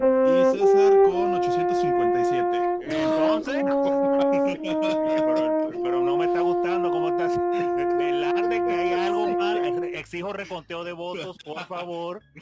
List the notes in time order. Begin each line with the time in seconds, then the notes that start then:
0.00 C4
0.59 G4
1.12 F4
2.86 D#4
3.44 C#4
4.57 D#4
5.73 F4